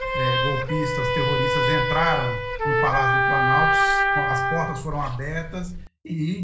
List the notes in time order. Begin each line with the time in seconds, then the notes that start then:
0.00 C5
0.67 B4
2.59 A4
2.91 G4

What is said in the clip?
é, golpistas terroristas entraram no Palácio do Planalto, as portas foram abertas e